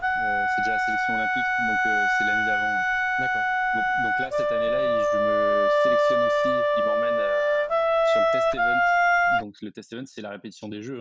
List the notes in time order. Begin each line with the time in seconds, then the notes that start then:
0.00 F#5
4.30 D5
7.69 E5
8.55 F5